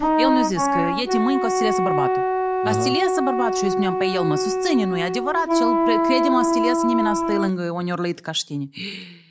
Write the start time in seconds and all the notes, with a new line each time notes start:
0.00 D#4
0.52 C#4
1.04 F#4
5.43 E4